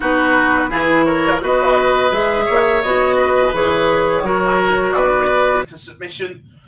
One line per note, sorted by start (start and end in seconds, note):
0.00 0.71 B3
0.00 0.69 D#4
0.00 0.70 F#4
0.00 1.04 B4
0.69 1.42 E3
0.69 1.39 E4
0.69 1.05 G#4
1.04 1.41 A#4
1.04 1.40 C#5
1.39 2.11 B3
1.39 2.10 F#4
1.39 2.45 B4
1.39 2.12 D#5
2.11 2.47 G#3
2.11 2.82 G#4
2.11 2.82 E5
2.45 2.83 A#3
2.45 3.16 C#5
2.82 3.53 B3
2.82 3.53 F#4
2.82 3.52 D#5
3.16 4.22 B4
3.53 4.22 E3
3.53 4.23 G#4
3.53 4.91 C#5
4.22 4.93 F#3
4.22 5.65 F#4
4.22 4.95 A#4
4.91 5.65 B3
4.91 5.65 B4
4.91 5.62 D5